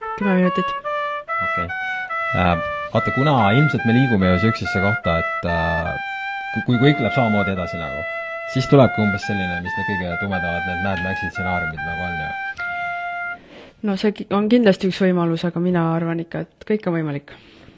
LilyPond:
\new Staff \with { instrumentName = "trumpet" } { \time 4/4 \tempo 4 = 143 a'8 b'8 cis''4 d''4 e''4 | fis''4 e''4 d''4 e''4 | f''4 g''4 e''4 f''4 | e''4 a''4 g''2 |
f''2 e''2~ | e''4 f''4 g''4 a''4 | f''8 g''4. gis''4 f''4 | g''2 f''2 | }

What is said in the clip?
kümme minutit. okei okay.. vaata, kuna ilmselt me liigume ju siuksesse kohta, et äh, kui, kui kõik läheb samamoodi edasi nagu, siis tulebki umbes selline, mis need kõige tumedamad, need Mad Maxi stsenaariumid nagu on ju. no see on kindlasti üks võimalus, aga mina arvan ikka, et kõik on võimalik.